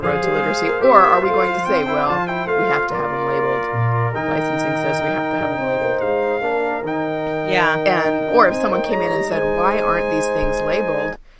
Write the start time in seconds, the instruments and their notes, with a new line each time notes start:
0.00 tuba F3, trombone G#4, horn C5, trumpet F5
0.21 tuba G3
0.42 tuba G#3
0.66 tuba A#3
0.80 tuba C4, trombone G4, trumpet E5
1.03 tuba A#3
1.21 trombone F4, trumpet F5
1.27 tuba A3
1.45 tuba F3
1.65 tuba C4, trumpet G5
1.86 trombone E4
2.08 tuba F3, trombone F4, trumpet A5
2.27 trombone E4, trumpet G5
2.45 tuba A3, trombone F4, trumpet F5
2.89 tuba A#3, horn A#4, trumpet D5
3.72 tuba A#2
4.14 tuba D#3, trombone D#4, trumpet G5
4.98 tuba D#4
5.39 tuba D4
5.57 tuba C4, horn C5
5.80 tuba A#3
6.00 tuba G#3, trumpet F5
6.41 tuba A#3, trombone D4, horn A#4
6.82 tuba D#3, trombone D#4, trumpet G5
8.04 tuba D#4
8.27 tuba D4
8.46 tuba C4, horn C5, trumpet G#5
8.70 tuba A#3, trumpet G5
8.85 tuba G#3, horn C#5, trumpet A#5
9.11 tuba G3
9.31 tuba G#3, horn C5, trumpet G#5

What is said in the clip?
road to literacy? Or are we going to say, well, we have to have them labeled? Licensing says we have to have them labeled. Yeah, And, or if someone came in and said, why aren't these things labeled?